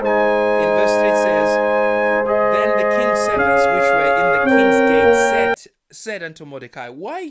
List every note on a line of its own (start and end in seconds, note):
0.00 3.33 G#3
0.00 2.24 D#4
0.00 3.34 C5
0.00 2.26 G#5
2.26 4.48 G#4
2.26 3.37 D#5
3.34 4.43 C#4
3.34 5.54 C#5
3.34 4.46 F5
4.43 4.98 C4
4.43 5.54 G5
4.49 5.54 A#4
5.02 5.54 A#3